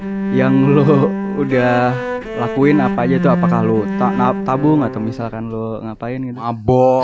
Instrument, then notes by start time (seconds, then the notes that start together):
cello
0.00 G3
1.50 C4
1.83 B3
2.24 A3
2.60 G3
2.99 F3
3.74 G3
4.46 C3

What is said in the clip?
yang lu udah lakuin apa aja tuh apakah lu ta- tabung atau misalkan lu ngapain gitu Mabok.